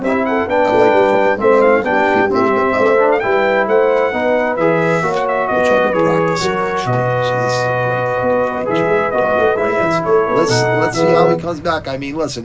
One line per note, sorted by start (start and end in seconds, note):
0.00 0.45 C4
0.00 0.25 G4
0.00 0.25 E5
0.07 0.49 E4
0.25 0.49 A4
0.25 0.48 F#5
0.47 0.69 B3
0.47 1.37 D4
0.47 1.39 B4
0.47 1.40 G5
0.71 0.92 A3
0.92 1.38 G3
1.37 1.83 A3
1.37 1.83 C4
1.37 1.84 C5
1.37 1.61 E5
1.61 1.83 F5
1.83 2.28 B3
1.83 2.29 D4
1.83 2.75 G4
1.83 2.30 G5
2.29 2.97 C4
2.29 2.77 C4
2.29 3.11 E5
2.75 3.23 A3
2.75 3.20 C5
2.98 3.21 D4
3.11 3.20 F5
3.20 3.67 G3
3.20 4.12 E4
3.20 3.67 B4
3.20 3.65 G5
3.67 4.12 A3
3.67 4.12 C5
3.67 4.56 F#5
4.12 4.57 B3
4.12 4.58 D#4
4.12 5.03 B4
4.56 5.02 E3
4.56 5.02 G#4
4.56 5.13 E5
5.02 5.47 A#3
5.02 5.93 F#4
5.02 5.49 C#5
5.15 5.27 F#5
5.28 5.47 E5
5.47 5.93 B3
5.47 6.41 B4
5.47 5.93 D#5
5.93 6.39 E3
5.93 6.38 G#4
5.93 6.83 C#5
6.39 6.85 F#3
6.39 8.65 F#4
6.39 6.86 A#4
6.85 8.22 B2
6.85 10.02 B4
6.85 8.67 D#5
8.22 8.67 B3
8.65 8.86 E3
8.65 9.10 G#4
8.65 9.11 E5
8.86 9.09 G#3
9.11 9.36 B3
9.11 9.56 F#4
9.11 9.56 D#5
9.37 9.56 A3
9.56 9.78 G#3
9.56 10.47 E4
9.56 10.02 E5
9.79 10.02 E3
10.02 10.27 A3
10.02 10.93 A4
10.02 10.49 C#5
10.27 10.48 B3
10.48 10.92 B2
10.48 10.94 D#4
10.48 10.93 F#5
10.92 11.38 E3
10.92 11.39 B3
10.92 11.41 G#4
10.92 11.39 E5